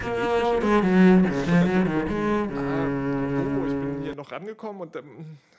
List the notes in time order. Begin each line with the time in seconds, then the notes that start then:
0.02 A#3
0.62 G#3
0.83 F#3
1.29 C#3
1.46 F3
1.66 F#3
1.86 D#3
2.08 G#3
2.49 C#3